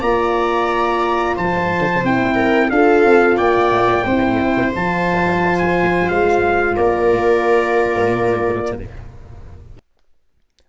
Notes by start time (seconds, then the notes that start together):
0.00 A#3 F4 D5 A#5
1.35 F3 C5 A5
2.02 C4 E4 G5
2.34 A#4
2.70 D4 F4 A4 F5
3.04 C4
3.36 A#3 D5 G5
4.05 C4 E4 C5
4.75 F3 F4 A5
5.58 G#5
6.08 G#3 F5
6.75 A#3 A#4 D5